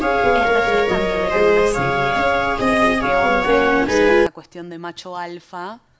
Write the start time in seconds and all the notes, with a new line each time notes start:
0.00 C#4 G#4 C#5 F5
0.23 B3
0.43 A#3 A#4
0.65 G#3
0.87 F#3 D#5
1.29 G#3 G#4 C5
1.73 C#3 C#5 F5
2.15 C#4
2.58 C4 D#5
3.00 C#4 C#5 F5
3.22 B3
3.43 A#3 C#4 F#5
3.86 G#3 D#4 B4 G#5
4.09 F4